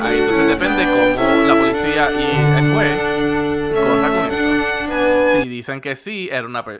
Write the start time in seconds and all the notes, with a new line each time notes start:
0.00 D4 F#4 A4 F#5
0.29 C#4 E4
0.59 B3 D4 B4 G5
1.17 C#4 E4 A4 E5
1.72 D4 F#5
2.32 D3
2.88 D4
3.71 A3 C#4 E5
4.29 D4 F#5
4.88 B3 B4 G#5